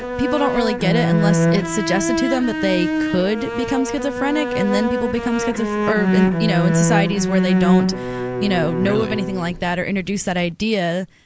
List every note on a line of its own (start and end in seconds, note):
0.00 0.79 B3
0.81 1.60 E3
1.60 2.39 E4
2.40 3.19 D#4
3.19 3.97 A#3
3.97 5.15 B3
5.15 5.54 A#3
5.56 5.96 G#3
5.96 6.32 F#3
6.32 7.11 E3
7.15 7.91 F#3
7.91 9.49 B2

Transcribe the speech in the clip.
people don't really get it unless it's suggested to them that they could become schizophrenic, and then people become schizophrenic, or in you know in societies where they don't you know know Really? of anything like that or introduce that idea,